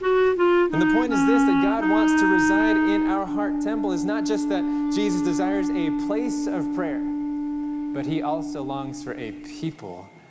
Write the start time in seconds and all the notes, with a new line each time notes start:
0.00 F#4
0.35 F4
0.69 D#4
1.06 C#4
1.77 D#4
3.21 D4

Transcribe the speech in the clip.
And the point is this that God wants to reside in our heart temple is not just that Jesus desires a place of prayer, but he also longs for a people